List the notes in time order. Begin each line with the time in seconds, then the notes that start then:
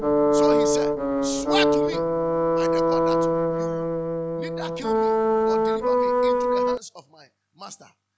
0.00 D3
0.95 C#3
1.44 D3
1.90 E3
4.82 A3
5.80 B3